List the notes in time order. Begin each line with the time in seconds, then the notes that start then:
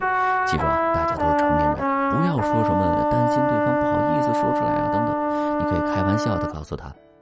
0.00 F#4
0.59 E4
1.17 D4
1.78 C#4
2.39 D4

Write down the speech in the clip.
记住啊，大家都是成年人。不要说什么担心对方不好意思说出来啊等等，你可以开玩笑的告诉他，